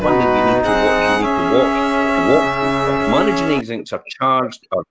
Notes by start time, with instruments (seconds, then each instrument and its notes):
0.00 cello B2, saxophone F#4, violin B4
0.07 trombone D#4
0.63 cello C4, saxophone G#4, violin F#5
1.21 cello C#4, trombone C#4, violin E5
2.42 cello C#3
3.01 cello C#4